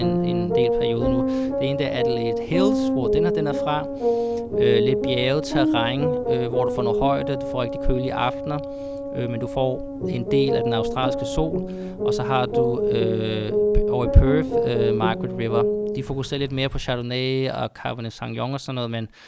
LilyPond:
\new Staff \with { instrumentName = "tuba" } { \time 4/4 \tempo 4 = 120 f4 ais4 c'4 cis'4 | ais4 c'4 gis4 cis'4 | ais4 gis4 cis'4 dis'8 cis'8 | b8 ais8 b8 gis8 cis'2~ |
cis'1 | fis8 gis8 ais4 cis'4 fis4 | gis4 ais8 gis8 fis4 gis4 | cis'8 c'8 ais8 gis8 fis4 gis4 | }